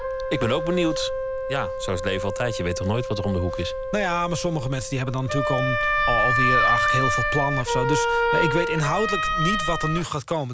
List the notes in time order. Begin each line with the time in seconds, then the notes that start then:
0.00 C5
5.28 D5
7.66 A#4
8.82 D#5